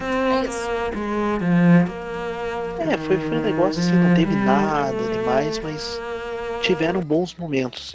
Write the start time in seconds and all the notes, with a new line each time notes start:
0.00 C4
0.45 A#3
0.94 G#3
1.41 F3
1.87 A#3
2.84 D#3
3.75 F3
4.24 G3
4.69 A3
5.62 A#3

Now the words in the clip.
é isso. É, foi, foi um negócio assim, não teve nada demais, mas tiveram bons momentos.